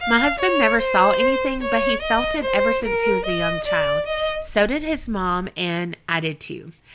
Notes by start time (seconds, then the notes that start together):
0.00 F5
0.37 C#5
0.77 C5
1.60 C#5
2.00 D#5
2.41 C5
2.84 A#4
3.23 D#5
3.65 D5
4.05 D#5